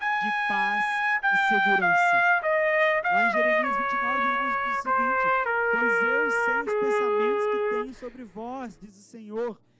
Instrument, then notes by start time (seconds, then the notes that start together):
trumpet
0.00 G#5
1.22 G5
1.81 F5
2.42 D#5
3.03 F5
3.33 D#5
3.63 C#5
4.85 C5
5.45 A#4
6.67 G#4